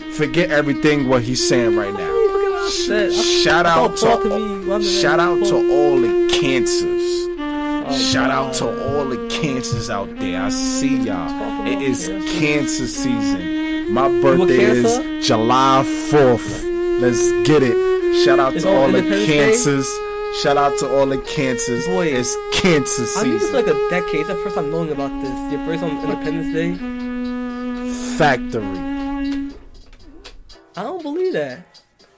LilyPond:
\new Staff \with { instrumentName = "viola" } { \time 4/4 \tempo 4 = 65 dis'4. f'8 g'4 f'4 | g'4 f'2. | d'8 c'8 ais2 c'4 | cis'4 dis'4 cis'8 dis'8 f'4 |
dis'2 f'4 fis'8 f'8 | dis'4 gis'2 ais'4 | gis'2. cis'4~ | cis'4 b2 cis'4 | }